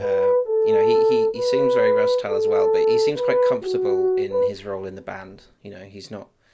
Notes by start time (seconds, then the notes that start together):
0.00 B4
0.45 A4
1.34 B4
2.27 A4
3.15 B4
3.61 F#4
4.30 B4